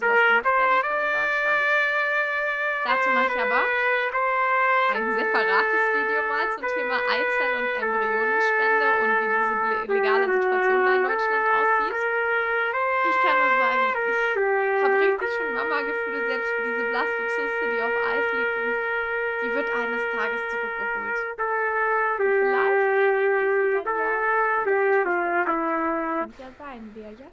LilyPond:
\new Staff \with { instrumentName = "trumpet" } { \time 4/4 \tempo 4 = 73 ais'8 c''8 d''2~ d''8 c''8 | b'4 c''4 a'2 | b'4. a'2~ a'8 | g'8 fis'4 a'4 ais'4 c''8~ |
c''4 ais'8 g'4 ais'4.~ | ais'1~ | ais'2 a'4 g'4~ | g'4 a'4 g'8 f'8 e'4 | }